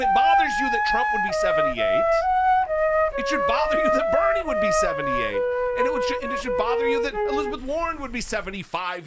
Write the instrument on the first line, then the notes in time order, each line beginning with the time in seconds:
flute
0.00 G5
0.43 G#5
1.28 D#5
1.76 E5
2.21 F#5
2.66 D#5
3.12 C#5
3.56 D#5
3.98 E5
4.44 D#5
4.86 C#5
5.31 B4
6.20 C#5
6.44 B4
6.64 A#4
7.12 G#4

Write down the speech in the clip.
it bothers you that Trump would be 78, it should bother you that Bernie would be 78. And it, would, and it should bother you that Elizabeth Warren would be 75